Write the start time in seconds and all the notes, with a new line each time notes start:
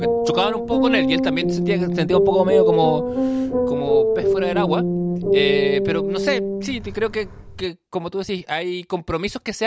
0.00 A#3
0.70 C4
1.40 F3
2.11 G3
2.48 A3
2.82 B3
3.15 C4
3.51 B3
3.86 A3
4.21 G3
4.52 F3
5.24 G3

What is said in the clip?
que chocaban un poco con él. Y él también sentía, se sentía un poco medio como, como pez fuera del agua. Eh, pero no sé, sí, creo que, que, como tú decís, hay compromisos que se